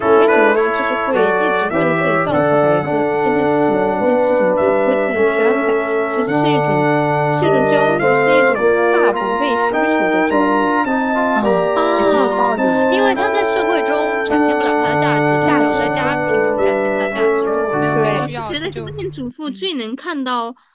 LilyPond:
<<
  \new Staff \with { instrumentName = "trumpet" } { \time 4/4 \tempo 4 = 105 a'8 b'8 cis''4 d''4 e''4 | fis''1 | e''2. fis''4~ | fis''4 dis''4 f''4 d''4 |
ais''4 g''4 ais''4 a''4 | ais''2 a''4 g''4~ | g''4 fis''2.~ | fis''4 e''4. d''4. | }
  \new Staff \with { instrumentName = "horn" } { \time 4/4 e'4 a'2 b'8 cis''8 | d''4 a'2 b'4~ | b'4 a'2.~ | a'4 ais'4 c''4 f'4 |
ais'2. dis''4 | d''2 c''4 a'4~ | a'1 | b'2 a'2 | }
  \new Staff \with { instrumentName = "trombone" } { \time 4/4 cis'8 d'8 e'4 fis'4 g'4 | a'4 d'2.~ | d'4 cis'2 d'4~ | d'2 c'4 ais4 |
f'4 dis'4 f'4 dis'8 f'8 | g'4. f'8 dis'4 e'4~ | e'4 d'2.~ | d'2 cis'4 fis'4 | }
  \new Staff \with { instrumentName = "tuba" } { \time 4/4 a2 fis4 e4 | d4 d'4. cis'8 b4 | g4 a2 d4~ | d4 g4 a4 ais4~ |
ais4 dis'4 d'4 c'4 | ais4 g4 c'4 cis'4~ | cis'4 d'4 d4 d'8 cis'8 | b8 a8 g4 a4 d4 | }
>>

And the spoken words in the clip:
为什么就是会一直问自己丈夫、孩子今天吃什么，明天吃什么？她不会自己去安排，其实是一种是一种焦虑，是一种怕不被需求的焦虑。啊啊，很有道理。因为他在社会中展现不了他的价值，他只有在家庭中展现他的价值。如果没有被需要，我觉得家庭主妇最能看到、